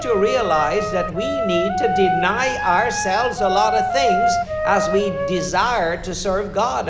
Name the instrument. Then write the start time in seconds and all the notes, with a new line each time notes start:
flute
0.00 D#5
1.14 E5
1.69 F#5
2.23 G#5
3.35 F#5
3.89 F5
4.46 D#5
4.98 C#5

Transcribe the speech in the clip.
to realize that we need to deny ourselves a lot of things as we desire to serve God,